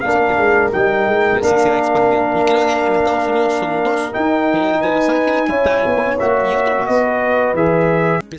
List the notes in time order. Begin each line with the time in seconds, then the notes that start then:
0.00 A#3 D4 F5
0.07 A#4
0.37 G#3
0.72 G3 D#4 G5
1.07 G#3
1.40 A#3 D4 F5
4.12 D#4 G5
4.80 B4 G#5
5.47 C#4 E4 C#5
5.85 B3
6.18 A#3 F#4 E5
6.86 B3 B4 D#5
7.53 E3 G#4 E5